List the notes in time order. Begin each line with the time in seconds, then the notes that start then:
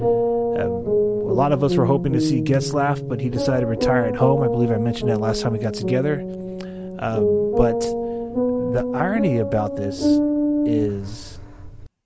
0.00 A#3
0.84 G#3
1.27 F#3
1.67 F3
2.07 D#3
2.47 C#3
3.35 C#4
3.79 B3
4.18 A#3
5.00 G#3
5.81 F#3
7.14 G#3
7.52 A#3
8.34 B3
9.14 C#4
10.00 D4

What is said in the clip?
Um, a lot of us were hoping to see Getzlaf, but he decided to retire at home. I believe I mentioned that last time we got together. Um, but the irony about this is